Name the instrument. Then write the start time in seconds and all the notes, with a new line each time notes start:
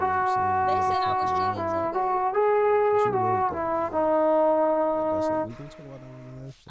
trombone
0.00 F#4
1.56 E4
1.93 F#4
2.33 G#4
3.12 F#4
3.52 E4
3.92 D#4